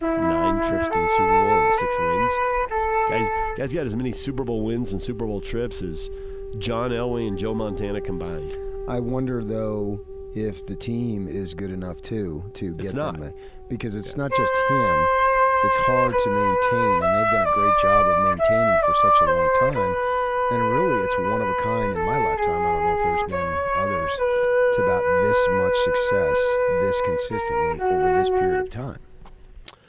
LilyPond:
\new Staff \with { instrumentName = "flute" } { \time 4/4 \tempo 4 = 67 e'4 a'4 b'4 a'4 | g'1~ | g'1~ | g'1 |
c''2 b'4 e''8 d''8~ | d''8 e''8 d''8 c''8 b'2~ | b'8 a'8 gis'4 cis''4 b'4~ | b'2~ b'8 ais'8 fis'4 | }